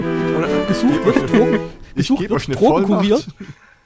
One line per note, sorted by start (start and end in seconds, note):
0.00 0.43 E3
0.00 0.44 B3
0.00 0.42 E4
0.00 0.45 G4
0.44 0.63 F#3
0.44 0.65 A3
0.44 0.66 D4
0.44 0.87 D5
0.63 0.85 G#3
0.63 0.85 B3
0.63 1.08 E4
0.85 1.25 A3
0.85 1.06 C4
0.85 1.29 C5
1.07 1.25 D4
1.07 1.27 F#4
1.25 1.68 E3
1.25 1.68 E4
1.25 1.70 G#4
1.25 1.71 B4